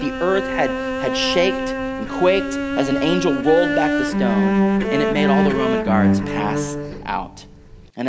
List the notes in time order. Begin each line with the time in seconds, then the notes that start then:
0.00 C4
2.07 C#4
3.44 D4
4.12 G3
4.83 A3
5.15 G3
5.52 A3
5.86 G2
6.21 D3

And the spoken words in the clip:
the earth had, had shaked and quaked as an angel rolled back the stone, and it made all the Roman guards pass out. And